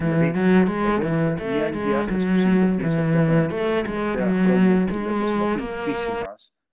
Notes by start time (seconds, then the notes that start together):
0.00 E3
0.34 F#3
0.67 G#3
1.02 E3
1.39 A3
1.73 G#3
2.09 F#3
2.82 E3
3.50 A3
3.86 G#3
4.18 F#3
4.90 G#3
5.58 A#3